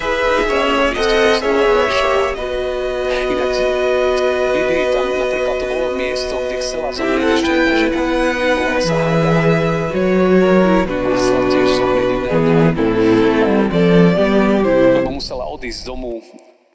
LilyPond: <<
  \new Staff \with { instrumentName = "violin" } { \time 4/4 \tempo 4 = 127 e''2 fis''4 e''4~ | e''4 dis''2.~ | dis''1~ | dis''2~ dis''8. e''8 fis''8 g''16~ |
g''8. fis''2 e''4~ e''16~ | e''4 cis''2 b'4~ | b'2. a'4~ | a'4 d''2 c''4 | }
  \new Staff \with { instrumentName = "violin" } { \time 4/4 b'4 cis''4 dis''4 cis''4~ | cis''4 b'2.~ | b'1~ | b'2~ b'8. g'8 a'8 b'16~ |
b'1~ | b'2 ais'4 fis'4~ | fis'2 gis'4 e'4~ | e'4 a'4 g'2 | }
  \new Staff \with { instrumentName = "viola" } { \time 4/4 gis'2 a'4 gis'4 | g'4 fis'2.~ | fis'1~ | fis'2~ fis'8. e'4~ e'16~ |
e'4.~ e'16 dis'4 gis'4~ gis'16~ | gis'4 fis'4. e'8 d'4~ | d'2 b4 c'4~ | c'2 b4 e'4 | }
  \new Staff \with { instrumentName = "cello" } { \time 4/4 e'8 dis'8 cis'4 c'4 cis'8 b8 | ais4 b2.~ | b1~ | b2~ b8. c'4 b16~ |
b16 a8 b2 e4~ e16~ | e4 fis2 b,4~ | b,2 e4 a,4 | a8 g8 f4 g4 c4 | }
>>